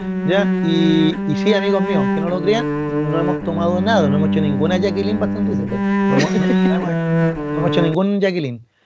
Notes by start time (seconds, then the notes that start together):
0.00 F#3
1.14 G3
2.31 D3
3.41 G2
5.69 G3
6.23 F#3
6.84 E3
7.35 D3